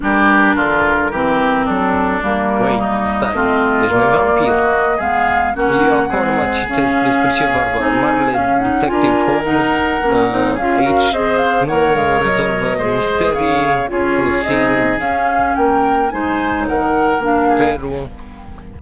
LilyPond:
<<
  \new Staff \with { instrumentName = "flute" } { \time 4/4 \tempo 4 = 108 ais'2. a'4 | ais'4 dis''2 d''4 | dis''4 f''4 fis''2 | f''2 gis''4 f''8 fis''8 |
gis''4 fis''2 f''4 | dis''8 f''8 fis''8 f''8 dis''2 | f''4 cis''4 dis''4 f''4 | g''4 gis''4 fis''4 f''4 | }
  \new Staff \with { instrumentName = "oboe" } { \time 4/4 g'4 f'4 g'4 d'4~ | d'4 dis'4 f'2 | fis'4 gis'4 fis'4 gis'4~ | gis'1 |
ais'2. gis'8 ais'8 | c''4 cis''2 c''4 | cis''4 gis'2. | ais'4 c''4 ais'4. gis'8 | }
  \new Staff \with { instrumentName = "clarinet" } { \time 4/4 d'2 c'2 | ais2 c'4 ais4~ | ais4 b4 cis'4 gis4 | cis'2 dis'4 cis'8 dis'8 |
f'4 dis'4 cis'8 dis'8 f'8 fis'8 | gis'4 ais'2 gis'4~ | gis'4 f'4 dis'4 cis'4~ | cis'4 dis'2 d'4 | }
  \new Staff \with { instrumentName = "bassoon" } { \time 4/4 g4 d4 e4 fis4 | g2 a4 ais4~ | ais4 gis4 ais4 c'4 | cis'2 c'4 cis'4 |
d'4 dis'4 ais8 c'8 cis'4 | c'4 ais8 gis8 fis4 gis4 | cis4 cis'4 c'4 cis'4 | ais4 gis4 dis4 ais4 | }
>>